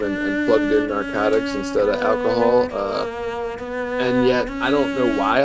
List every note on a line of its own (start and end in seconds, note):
0.01 0.89 D4
0.89 1.79 C#4
1.80 2.69 B3
2.69 3.58 A#3
3.58 4.47 B3
4.47 5.37 C#4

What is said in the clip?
and, and plugged in narcotics instead of alcohol. Uh, and yet, I don't know why